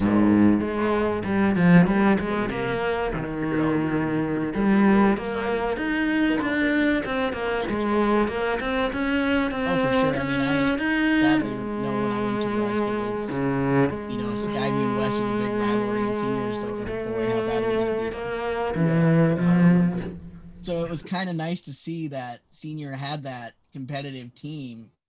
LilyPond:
\new Staff \with { instrumentName = "cello" } { \time 4/4 \tempo 4 = 96 gis,4 gis4 g8 f8 g8 gis8 | ais4 dis2~ dis16 g8.~ | g16 ais4 dis'4 d'4 c'8 ais16~ | ais16 gis4 ais8 c'8 cis'4 c'8.~ |
c'16 cis'4 dis'4 gis4.~ gis16~ | gis4~ gis16 cis4 gis4.~ gis16~ | gis2. a4~ | a4 ais4 e4 f4 | }